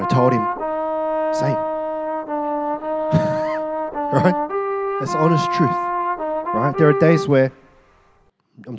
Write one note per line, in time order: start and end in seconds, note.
0.00 0.56 F4
0.59 2.26 D#4
2.26 2.80 D4
2.80 3.92 D#4
3.93 4.49 D4
4.49 5.05 G4
5.05 6.18 F4
6.18 6.44 D#4
6.44 6.72 F4
6.73 7.29 G4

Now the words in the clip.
I told him, same. right? That's honest truth, right? There are days where I'm